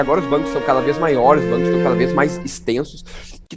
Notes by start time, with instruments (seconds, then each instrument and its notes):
0.00 cello A#3, viola C#4, violin A#4 C#5
0.61 viola D#4
1.20 cello F3, viola F4, violin A4
1.27 violin C5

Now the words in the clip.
agora os bancos são cada vez maiores, os bancos estão cada vez mais extensos, que